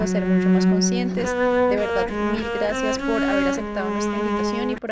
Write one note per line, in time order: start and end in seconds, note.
0.00 1.18 F#3
1.24 1.78 B3
1.78 2.08 A#3
2.09 2.39 G#3
2.39 2.69 A#3
2.70 2.99 C4
2.99 3.57 C#4
3.57 4.77 G#3